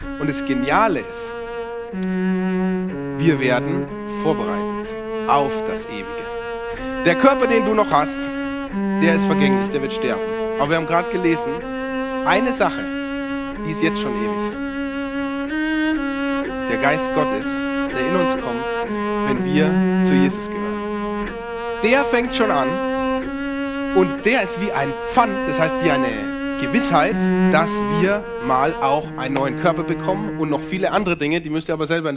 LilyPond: \new Staff \with { instrumentName = "cello" } { \time 4/4 \tempo 4 = 62 cis'4 ais4 fis4 cis4 | gis4 a4 ais4 c'4 | cis'4 g4 a4 ais4 | c'4 cis'4 gis4 cis'4 |
dis'8 cis'8 c'4 cis'8 c'8 ais8 gis8 | fis4 gis4 ais4 c'4 | cis'4 ais4 c'4 cis'4 | fis8 gis8 ais4 dis2 | }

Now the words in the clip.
Und das Geniale ist, wir werden vorbereitet auf das Ewige. Der Körper, den du noch hast, der ist vergänglich, der wird sterben. Aber wir haben gerade gelesen, eine Sache, die ist jetzt schon ewig. Der Geist Gottes, der in uns kommt, wenn wir zu Jesus gehören. Der fängt schon an und der ist wie ein Pfand, das heißt wie eine Gewissheit, dass wir mal auch einen neuen Körper bekommen und noch viele andere Dinge, die müsst ihr aber selber in